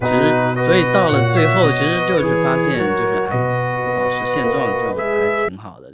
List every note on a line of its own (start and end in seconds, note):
0.00 1.09 B2
0.00 0.56 D#4
0.00 0.55 F#4
0.00 0.55 B4
0.55 2.21 F#4
0.55 1.07 B4
0.55 1.08 D#5
1.07 1.62 A#2
1.07 1.89 C#5
1.07 1.36 F#5
1.36 1.63 E5
1.62 2.17 B2
1.62 2.17 D#5
1.94 2.75 B4
2.17 2.74 E3
2.17 2.77 G#4
2.17 3.27 C#5
2.75 3.31 F#3
2.75 4.95 F#4
2.75 3.30 A#4
3.30 3.84 B2
3.30 5.49 B4
3.30 4.95 D#5
3.84 4.39 B3
4.42 4.94 A#3
4.94 5.49 G#3
4.94 5.49 G#4
4.94 5.49 E5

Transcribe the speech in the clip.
其实，所以到了最后，其实就是发现，就是哎，保持现状这种还挺好的。